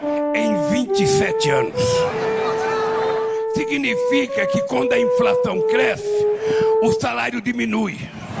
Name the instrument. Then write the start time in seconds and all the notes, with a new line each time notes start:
horn
0.01 D4
0.86 G4
1.26 A4
1.73 B4
2.10 A4
3.85 B4
4.26 C#5
4.70 B4
5.52 A4
5.97 G#4
6.38 A4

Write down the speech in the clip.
em 27 anos. Significa que quando a inflação cresce, o salário diminui.